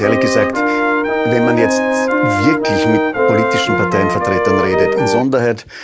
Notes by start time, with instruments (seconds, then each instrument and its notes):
0.00 tuba C4, trombone G4, horn C5, trumpet D#5
0.52 tuba D4, trombone F4, horn A#4, trumpet F5
1.03 tuba D#4, trombone D#4, trumpet G5
1.56 tuba C4, horn C5, trumpet G#5
2.07 tuba D4, trombone F4, trumpet F5
2.37 horn A#4
2.61 trombone D#4, tuba D#4, trumpet G5
3.13 tuba A3, trombone C4, horn C5, trumpet F5
3.65 tuba F3, trombone F4, horn A#4
3.89 horn A4, trumpet D#5
4.19 tuba A#3, horn A#4, trumpet D5
4.44 tuba A3
4.69 tuba G3, trombone D#4, trumpet D#5
4.97 trombone D4, trumpet G5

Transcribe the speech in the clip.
ehrlich gesagt, wenn man jetzt wirklich mit politischen Parteienvertretern redet, insonderheit